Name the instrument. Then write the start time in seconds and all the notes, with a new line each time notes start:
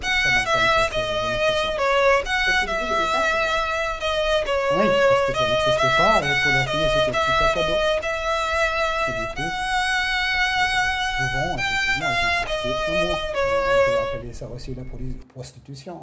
violin
0.02 F#5
0.45 E5
0.91 D#5
1.78 C#5
2.25 F#5
2.66 E5
4.00 D#5
4.46 C#5
5.34 D#5
5.77 E5
6.22 F#5
6.66 D#5
7.13 E5
7.55 D#5
8.02 E5
9.35 F#5
11.57 G5
12.00 F5
12.46 D#5
13.34 C#5